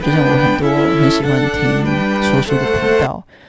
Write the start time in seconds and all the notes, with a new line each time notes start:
0.00 B3 D4 B4 G5
0.61 C#4 E4 A4 E5
1.22 D4 F#5
1.83 G3 B4 G5
2.45 A3 A4 C5 F#5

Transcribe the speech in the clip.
就像我很多很喜欢听说书的频道，